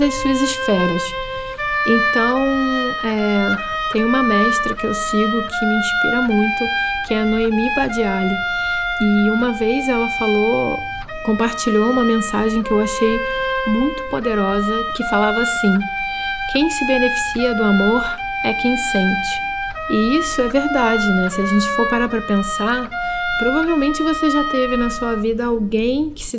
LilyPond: \new Staff \with { instrumentName = "oboe" } { \time 4/4 \tempo 4 = 76 c''2 d''4 dis''4 | f''8 dis''8 d''4 dis''4 f''4 | g''4 f''8 gis''8 f''2 | g''2 dis''2 |
c''2 dis''4 f''4 | g''4 gis''4 f''4 g''4~ | g''4 dis''4 f''4 cis''4 | dis''4 f''4 dis''2 | }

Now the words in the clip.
as suas esferas. Então, é, tem uma mestra que eu sigo que me inspira muito, que é a Noemi Badiali. E uma vez ela falou, compartilhou uma mensagem que eu achei muito poderosa, que falava assim: quem se beneficia do amor é quem sente. E isso é verdade, né? Se a gente for parar para pensar, provavelmente você já teve na sua vida alguém que se